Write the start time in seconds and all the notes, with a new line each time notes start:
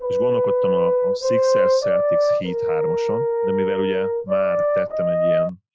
0.00 B4
1.21 C5
1.82 D5
2.45 A#4
4.27 D5
4.90 D#5